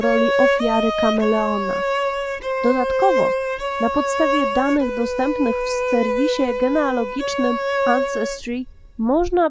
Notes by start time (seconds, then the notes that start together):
0.00 C#5
0.59 D#5
1.20 C#5
2.42 C5
3.59 C#5
4.79 B4
7.19 C#5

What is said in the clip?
roli ofiary kameleona. Dodatkowo, na podstawie danych dostępnych w serwisie genealogicznym Ancestry, można